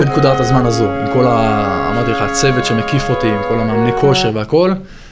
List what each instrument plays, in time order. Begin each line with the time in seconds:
0.00 bassoon C4, clarinet G#4, oboe D#5, flute F#5
0.63 bassoon C#4, oboe C#5, flute F5
2.47 bassoon G#3
3.09 bassoon B3
3.68 bassoon A#3, clarinet F#4, flute F#5
4.01 bassoon F#3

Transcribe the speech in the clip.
בנקודת הזמן הזו, עם כל ה... אמרתי לך, הצוות שמקיף אותי, עם כל המאמני כושר והכל.